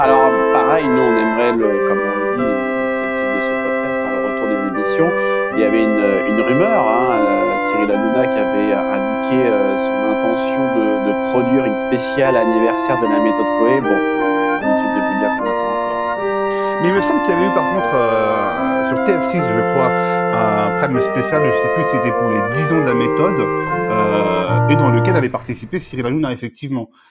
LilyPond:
<<
  \new Staff \with { instrumentName = "trumpet" } { \time 4/4 \tempo 4 = 76 a'4 c''4 d''4 e''4~ | e''2 d''4 e''4~ | e''4 f''4 g''2~ | g''2.~ g''8 a''8~ |
a''8 ais''4 g''4 a''4 ais''8~ | ais''4. a''4 g''4. | f''2~ f''8 dis''4. | d''4 c''2 ais'4 | }
  \new Staff \with { instrumentName = "horn" } { \time 4/4 e'4 a'4 c''8 b'8 c''4~ | c''2 b'4 c''4~ | c''4. b'8 c''2~ | c''1~ |
c''8 d''4 ais'4 dis''4 d''8~ | d''2.~ d''8 c''8~ | c''2~ c''8 ais'8 c''4~ | c''8 ais'4. a'4 f'4 | }
  \new Staff \with { instrumentName = "trombone" } { \time 4/4 c'4 e'4 g'2~ | g'1~ | g'4 f'4 e'2~ | e'2.~ e'8 f'8~ |
f'4. g'8 f'8 dis'4 f'8~ | f'8 g'4 f'2 e'8~ | e'8 a'2 g'8 f'4~ | f'8 g'16 gis'16 g'4 f'8 dis'8 d'4 | }
  \new Staff \with { instrumentName = "tuba" } { \time 4/4 a2 g4 c'4~ | c'2 g4 c'4~ | c'4 d'4 c'2~ | c'2.~ c'8 f'8 |
e'8 d'4 dis'8 d'8 c'4 ais8~ | ais8 g4 d'8 c'8 ais4 c'8~ | c'8 f2 g8 a4 | ais4 dis4 f4 ais,4 | }
>>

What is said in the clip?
Alors, pareil, nous, on aimerait, le, comme on le dit, c'est le titre de ce podcast, hein, le retour des émissions. Il y avait une, une rumeur, hein, euh, Cyril Hanouna qui avait indiqué euh, son intention de, produire une spéciale anniversaire de la méthode Coé. Bon, on- inutile de vous dire qu'on attend encore. hein. Mais il me semble qu'il y avait eu par contre euh, sur TF6, je crois, un prime spécial, je sais plus si c'était pour les 10 ans de la méthode, Mm. euh, et dans lequel avait participé Cyril Hanouna, effectivement.